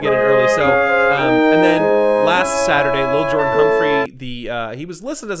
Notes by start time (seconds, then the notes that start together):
0.00 G#3 G#4 C5 D#5
0.60 C#4 C#5 F5
0.88 C5
1.17 D#4 A#4 G5
1.75 G#3 C5 G#5
2.34 C#4 E4 C#5
3.37 A5
3.52 A3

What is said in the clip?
get in early. So um, and then last Saturday, Lil Jordan Humphrey, the uh, he was listed as